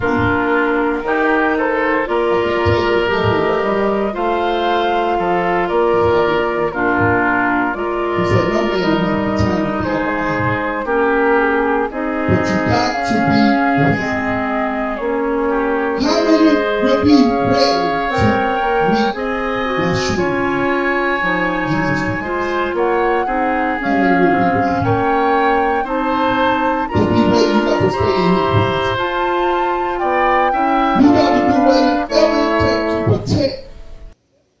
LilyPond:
<<
  \new Staff \with { instrumentName = "flute" } { \time 4/4 \tempo 4 = 58 ais'4. c''8 d''4 dis''4 | f''4. d''4 ais'4 d''8~ | d''8 dis''4 c''4 ais'8 gis'8 dis''8~ | dis''8 f''4 dis''4 cis''4 dis''8~ |
dis''8 f''4 g''4 gis''4.~ | gis''2 fis''4 f''4 | g''4 a''4 ais''2 | a''4 g''4 f''4 e''4 | }
  \new Staff \with { instrumentName = "oboe" } { \time 4/4 f'4 g'8 a'8 ais'2 | c''4 a'8 ais'4 f'4 ais'8~ | ais'4. gis'4 g'4 gis'8~ | gis'2. g'8 c''8~ |
c''8 cis''2 dis''4 cis''8~ | cis''4. c''8 cis''8 gis'4. | cis''4 c''4 ais'4 c''4~ | c''4 d''8 e''8 a'8 b'8 cis''4 | }
  \new Staff \with { instrumentName = "clarinet" } { \time 4/4 d'4 dis'4 f'4 g'4 | f'2~ f'8 d'4 f'8~ | f'8 dis'2 cis'4 dis'8~ | dis'8 cis'4 c'4 cis'4 gis'8~ |
gis'4. ais'4 gis'8 fis'8 f'8~ | f'8 dis'4 f'4 dis'8 cis'4~ | cis'4 dis'4 f'4 g'4 | f'4. e'8 f'8 d'8 e'4 | }
  \new Staff \with { instrumentName = "bassoon" } { \time 4/4 ais4 dis4 ais4 a8 g8 | a4 f8 ais4 ais,4 gis8~ | gis8 g4 gis4 ais4 c'8~ | c'8 cis'4 gis4 ais4 gis8~ |
gis8 cis'4 c'8 ais8 c'4 cis'8~ | cis'8 f8 fis8 gis8 ais8 c'8 cis'8 c'8 | ais4 c'4 d'4 e'4 | f'4 b8 cis'8 d'4 a4 | }
>>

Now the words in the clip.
way? I can't tell you it'll be him right now. Because I'll be a false prophet. He said, No man will know the time, the day, or the hour. But you got to be ready. How many will be ready to meet Yeshua, Jesus Christ? How many will be ready? To be ready, you got to stay in his presence. You got to do whatever it takes to protect